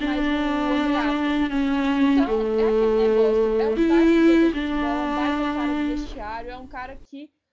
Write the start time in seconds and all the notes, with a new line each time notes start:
0.00 D4
1.50 C#4
2.27 A3
3.76 E4
4.53 D4